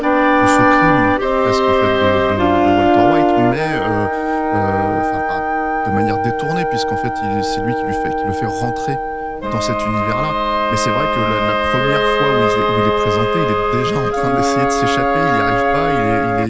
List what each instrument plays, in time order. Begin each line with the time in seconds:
0.00 bassoon B3, clarinet D4, oboe D5, flute G5
1.17 bassoon C4, clarinet G4, oboe C5, flute D#5
2.36 bassoon D4, clarinet F4, flute F5
2.96 oboe A#4
3.54 clarinet D#4, bassoon D#4, flute G5
5.91 bassoon D#3
9.41 bassoon G#3, oboe C5, flute D#5
11.79 clarinet G#4
14.11 bassoon C#4, oboe C#5, flute F5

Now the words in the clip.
pouce au crime, presque, en fait, de, de, Walter White, mais, euh, euh, enfin, pas de manière détournée, puisqu'en fait, c'est lui qui, lui fait, qui le fait rentrer dans cet univers-là. Mais c'est vrai que la, première fois où il, est, où il est présenté, il est déjà en train d'essayer de s'échapper, il n'y arrive pas, il est, il est,